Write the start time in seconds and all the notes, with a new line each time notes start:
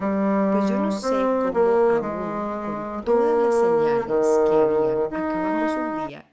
0.00 G3
1.01 C4
1.53 A#3
2.00 G#3
3.06 A#3
4.07 D#3
5.10 D#4